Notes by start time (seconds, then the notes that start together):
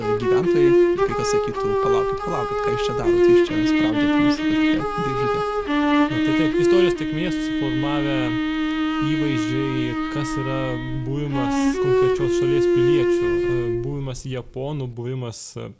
0.01 G#4
0.21 F#4
0.43 F4
0.97 G4
1.09 G#4
1.54 G4
2.19 G#4
3.04 F4
3.49 D#4
3.92 D4
4.37 D#4
4.78 G#4
5.66 D4
6.09 D#4
6.52 F4
6.95 D#4
11.31 C#4
11.74 F#4
12.18 F4